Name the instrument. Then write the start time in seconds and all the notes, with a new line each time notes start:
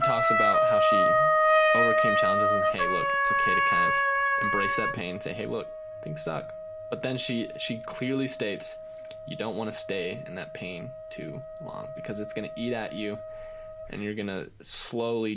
trumpet
0.00 E5
0.53 D#5
2.78 C#5
4.97 D#5